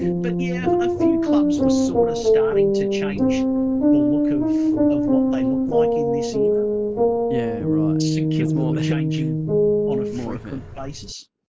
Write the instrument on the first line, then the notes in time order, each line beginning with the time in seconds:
tuba
0.00 F3
0.65 F4
0.99 E4
1.25 D4
1.58 C4
1.94 A#3
2.23 A3
2.51 G3
3.18 C4
3.81 D4
4.40 D#4
4.76 D4
5.07 C4
5.71 A#3
6.32 G#3
6.96 A#3
7.60 D#3
9.47 G#3